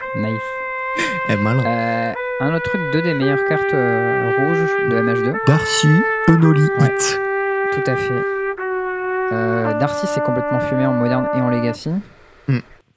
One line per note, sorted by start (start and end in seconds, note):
0.00 2.14 C5
2.14 3.21 B4
3.21 5.33 G4
5.33 6.40 A4
6.43 8.57 G4
8.58 9.65 F#4
9.65 11.79 D4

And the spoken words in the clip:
Nice. Eh, malin. Euh, un autre truc, deux des meilleures cartes euh, rouges de MH2. Darcy, Ouais. Hit. Tout à fait. Euh, Darcy, c'est complètement fumé en moderne et en legacy. Mm.